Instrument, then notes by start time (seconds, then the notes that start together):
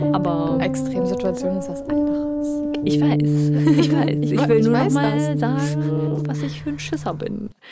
tuba
0.00 D4
0.48 C4
0.93 B3
1.40 C#4
1.88 D4
2.82 D3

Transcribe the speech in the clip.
Aber Extremsituation ist was anderes. ich weiß, ich weiß. Ich Ich, will ich nur noch mal sagen, was ich für ein Schisser bin.